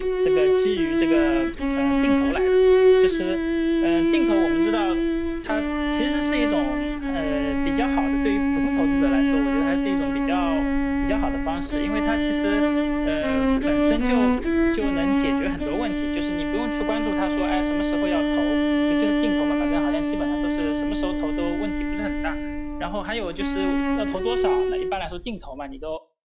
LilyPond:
\new Staff \with { instrumentName = "viola" } { \time 4/4 \tempo 4 = 77 fis'4 e'4 cis'4 fis'4 | e'2. d'4~ | d'4 cis'2.~ | cis'2. d'4~ |
d'4 c'8 d'8 b8 e'8 cis'4 | d'1~ | d'1~ | d'2 cis'4 fis'4 | }